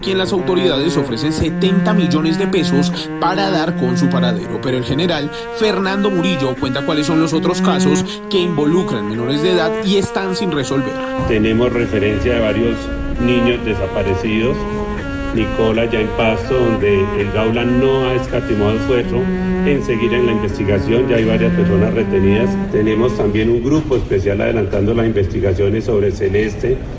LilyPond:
\new Staff \with { instrumentName = "cello" } { \time 4/4 \tempo 4 = 82 ais,8 c8 cis8 dis8 f4 fis8 f8 | dis4 f4 ais,4 ais4 | c'4 cis'4 fis4 gis4~ | gis8 a4 ais4 c'4 cis'8~ |
cis'2 c'8 ais4 gis8~ | gis8 cis'8 c'8 ais4 c'8 gis8 ais8 | c'4 cis'4 fis4 gis4 | cis4 f4 g4 gis4 | }